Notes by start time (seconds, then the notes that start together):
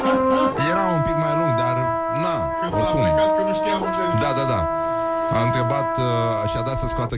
0.00 C4
0.56 E4
2.71 D#4
3.83 E4